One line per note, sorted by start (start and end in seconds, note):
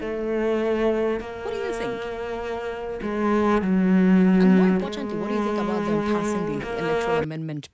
0.00 1.19 A3
1.19 2.99 A#3
3.02 3.62 G#3
3.62 4.80 F#3
4.80 6.60 G#3
6.62 7.22 A#3